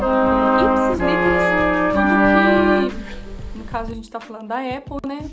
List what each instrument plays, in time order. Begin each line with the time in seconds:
0.00 bassoon G#3, clarinet C4, oboe D#4, flute C5
0.96 bassoon F3, clarinet F4, oboe G#4, flute D5
1.46 clarinet D#4
1.92 bassoon G3, clarinet D4, oboe G4
2.42 clarinet F4